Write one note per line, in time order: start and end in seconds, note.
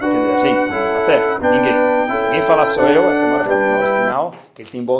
0.00 0.69 D4
0.00 0.70 F#4
0.00 0.71 B4
0.00 1.39 F#5
0.69 1.38 C#4
0.69 1.39 E4
0.69 1.40 A4
1.39 2.08 B3
1.39 2.08 D4
1.39 2.08 B4
1.39 2.78 G5
2.08 2.77 C#4
2.08 2.77 E4
2.08 3.45 A4
2.77 3.80 D4
2.77 3.44 D4
2.77 3.47 F#5
3.44 4.12 G3
3.44 4.12 B4
3.44 4.12 G5
3.80 4.12 E4